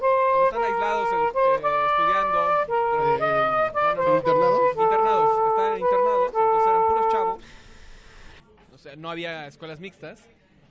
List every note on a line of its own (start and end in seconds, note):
0.00 0.53 C5
0.54 1.33 A#4
1.33 1.59 C5
1.61 2.67 D5
2.67 3.19 A#4
3.19 3.71 D#5
3.73 3.95 D5
3.95 4.22 C5
4.22 4.74 B4
4.74 5.78 A4
5.78 6.31 B4
6.32 7.37 A4